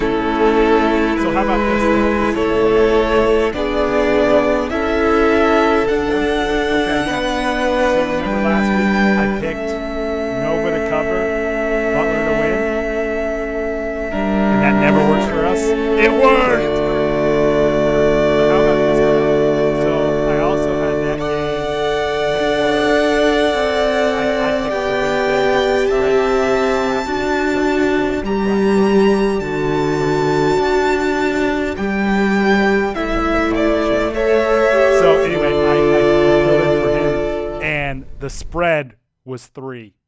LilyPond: <<
  \new Staff \with { instrumentName = "violin" } { \time 4/4 \tempo 4 = 51 a'4 b'4 cis''4 d''4 | e''4 fis''2 g''4 | e''1~ | e''2 d''2~ |
d''2 fis''2~ | fis''4 g''4 a''2 | ais''4 a''2 g''4 | e''8 d''8 e''4 d''2 | }
  \new Staff \with { instrumentName = "violin" } { \time 4/4 e'2 a'4 gis'4 | a'2 b'2 | a'1 | ais'4 a'4 fis'2~ |
fis'2 d''2~ | d''2 e''4 d''4~ | d''1~ | d''4 cis''4 a'2 | }
  \new Staff \with { instrumentName = "viola" } { \time 4/4 cis'4 e'2 d'4 | e'4 d'2. | cis'1 | d'4 cis'4 a2~ |
a2 a'2~ | a'4 g'2 fis'4 | g'4 fis'2 g'4 | e'4 a'8 g'8 f'2 | }
  \new Staff \with { instrumentName = "cello" } { \time 4/4 a4 gis4 a4 b4 | cis'4 d'4 b4 g4 | a1 | g4 a4 d2~ |
d2. d'4 | c'4 b4 c'4 d'4 | g4 d4 d'4 g4 | a2 d2 | }
>>